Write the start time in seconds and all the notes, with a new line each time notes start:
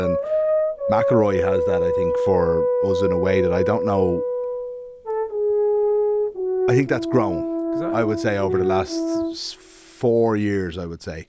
0.00 C#5
0.22 D#5
0.77 C#5
1.26 B4
5.05 A4
5.29 G#4
6.34 F#4
6.86 E4
8.38 F#4
8.87 E4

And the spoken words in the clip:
And McIlroy has that, I think, for us in a way that I don't know. I think that's grown. 'Cause I- I, would say over the last four years, I would say.